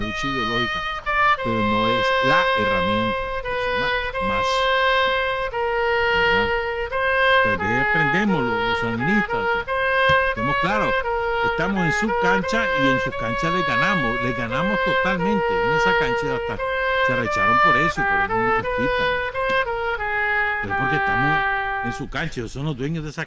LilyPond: \new Staff \with { instrumentName = "oboe" } { \time 4/4 \tempo 4 = 87 dis''4. d''8 c''2~ | c''4 b'4 c''2 | ais'2 c''4 gis'4 | ais'4 gis'8 ais'8 c''4 cis''8 c''8 |
ais'4 gis'8 ais'8 c''4 cis''4~ | cis''4 c''4 ais'2 | c''4 d''4 g'8 a'8 b'4 | c''8 ais'8 gis'4 g'2 | }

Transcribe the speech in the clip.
lucha ideológica, pero no es la herramienta, es una más. ¿verdad? Tal vez aprendemos los, sandinistas, tenemos claro, estamos en su cancha y en sus canchas le ganamos, le ganamos totalmente. En esa cancha hasta se arrecharon por eso y nos quitan. Pero porque estamos en su cancha, ellos son los dueños de esa